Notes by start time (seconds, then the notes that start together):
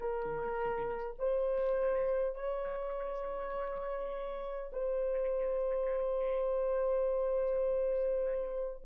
0.00 A#4
1.18 C5
2.35 C#5
4.72 C5